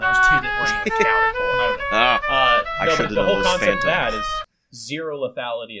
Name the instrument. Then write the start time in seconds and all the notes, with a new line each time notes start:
oboe
0.01 F#4
0.41 G#4
0.89 A4
1.33 B4
1.78 C#5
2.21 D5
2.64 E5
3.14 B4
3.55 C#5
4.01 D#5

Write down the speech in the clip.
There was two that weren't even accounted for. I don't know. Ah, Uh, I no, should've but the whole those concept of that is zero lethality